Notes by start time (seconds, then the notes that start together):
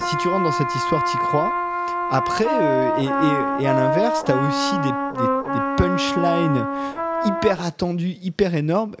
0.00 F4
2.43 D#4
3.04 C#4
3.63 D#4
4.24 C#4
5.14 C4
5.45 C#4
6.95 E4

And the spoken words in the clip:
Si tu rentres dans cette histoire, t'y crois. Après, euh, et, à l'inverse, tu as aussi des, punchlines hyper attendues, hyper énormes.